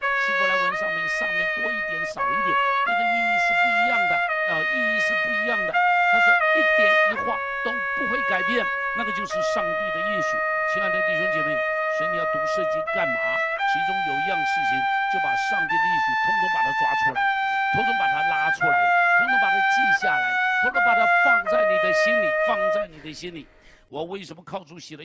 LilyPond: \new Staff \with { instrumentName = "trumpet" } { \time 4/4 \tempo 4 = 84 cis''4 dis''2 cis''4 | f''2 dis''2 | f''4 dis''4 cis''2~ | cis''4 dis''2.~ |
dis''2 e''4 g''4~ | g''2 a''2 | g''2 f''4 g''4 | fis''4 f''4 dis''2 | }